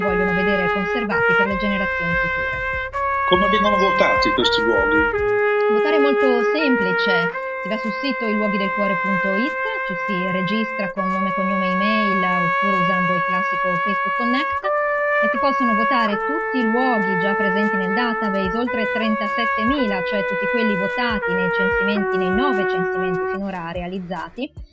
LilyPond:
\new Staff \with { instrumentName = "trumpet" } { \time 4/4 \tempo 4 = 82 gis'4. ais'8 c''2 | cis''4 c''4 ais'4 gis'4~ | gis'4 ais'4 c''2~ | c''2. cis''4~ |
cis''1 | d''4 cis''4 a'2~ | a'4. b'8 cis''4 b'4~ | b'4 ais'4 fis'2 | }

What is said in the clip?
vogliono vedere conservati per le generazioni future. Come vengono votati questi luoghi? Votare è molto semplice. Si va sul sito iluoghidelcuore.it, ci si registra con nome, cognome, email oppure usando il classico Facebook Connect e si possono votare tutti i luoghi già presenti nel database, oltre 37.000, cioè tutti quelli votati nei censimenti, nei nove censimenti finora realizzati,